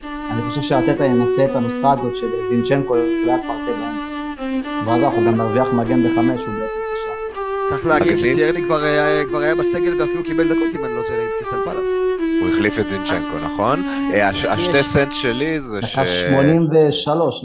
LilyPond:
\new Staff \with { instrumentName = "viola" } { \time 4/4 \tempo 4 = 123 d'4. e'8 fis'4 b4 | fis'2 e'4 d'4~ | d'4 c'8 d'8 e'8 f'8 g'4 | e'4 a'2 g'4 |
f'2 g'4 f'4~ | f'4 e'4 a'4. g'8 | fis'4 e'4 d'2 | cis'4 d'2. | }